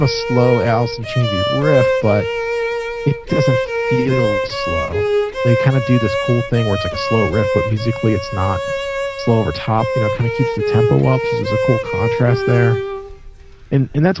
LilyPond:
\new Staff \with { instrumentName = "violin" } { \time 4/4 \tempo 4 = 147 ais'2~ ais'8 dis''8 d''4 | c''4 ais'2. | c''4 ais'4 c''4 cis''4 | gis'4 c''4 cis''2 |
dis''4 cis''4 c''4 cis''4~ | cis''1 | c''4 ais'4 gis'4 ais'4 | c''4 ais'4 g'2 | }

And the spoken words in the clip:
a slow Alice in Chainsy riff, but it doesn't feel slow. They kind of do this cool thing where it's like a slow riff, but musically it's not slow over top. You know, it kind of keeps the tempo up, so there's a cool contrast there. And and that's